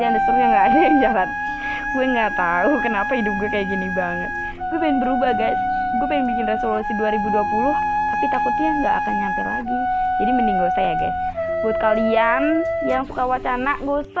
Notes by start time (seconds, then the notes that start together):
0.00 G5
1.13 G#5
4.57 F#5
6.79 G#5
9.63 F#5
11.33 E5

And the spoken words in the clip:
jalan. Dan seterusnya gak ada yang jalan. Gue nggak tahu kenapa hidup gue kayak gini banget. Gue pengen berubah guys. Gue pengen bikin resolusi 2020 tapi takutnya nggak akan nyampe lagi. Jadi mending gak usah ya guys. Buat kalian yang suka wacana gak usah